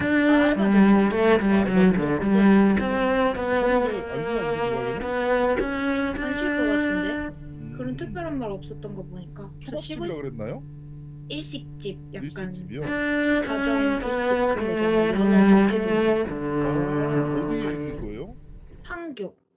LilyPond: \new Staff \with { instrumentName = "cello" } { \time 4/4 \tempo 4 = 107 d'4 g4 a8 g8 fis8 d8 | g4 c'4 b4 ais4~ | ais4 b4 cis'4 d'4~ | d'4 d2.~ |
d1~ | d2. d'4 | cis'4 b4 a4 g4 | a4 d2. | }